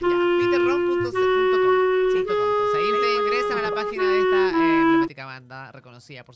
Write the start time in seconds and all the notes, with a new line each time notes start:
0.01 F4
1.12 F#4
2.24 G#4
3.95 F#4
4.50 E4